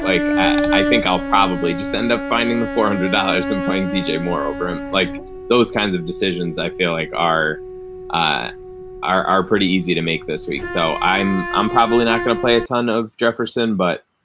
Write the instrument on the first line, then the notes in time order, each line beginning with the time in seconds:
cello
0.00 D4
1.04 C#4
5.17 F#4
10.61 F4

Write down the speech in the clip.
Like I, I think I'll probably just end up finding the four hundred dollars and playing DJ Moore over him. Like those kinds of decisions, I feel like are uh, are are pretty easy to make this week. So I'm I'm probably not going to play a ton of Jefferson, but